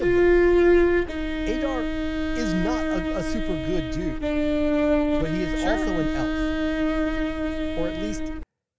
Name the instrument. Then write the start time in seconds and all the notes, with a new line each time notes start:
viola
0.00 F4
1.08 D#4
4.20 D4
5.23 D#4